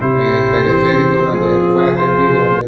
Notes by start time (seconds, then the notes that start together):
0.00 C3 E4 G4 C5
0.63 E3 C4
1.29 F3 F4 G#4
1.96 F4 G#4 C5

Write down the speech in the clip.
en el periférico donde él fue atendido, donde